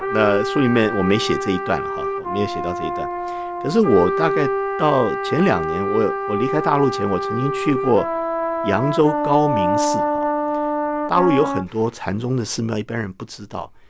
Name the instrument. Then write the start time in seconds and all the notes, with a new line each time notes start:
trombone
0.00 G4
2.23 F4
3.82 G4
7.95 E4
9.02 D4
11.12 C#4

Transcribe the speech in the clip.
那书里面我没写这一段了哈，我没有写到这一段。可是我大概到前两年，我我离开大陆前，我曾经去过扬州高明寺哈。大陆有很多禅宗的寺庙，一般人不知道。